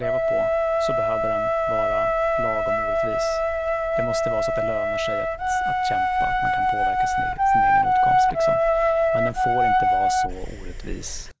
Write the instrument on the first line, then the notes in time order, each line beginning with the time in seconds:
flute
0.00 E5
5.38 F#5
7.37 G5
7.82 F#5
8.34 E5
9.33 F#5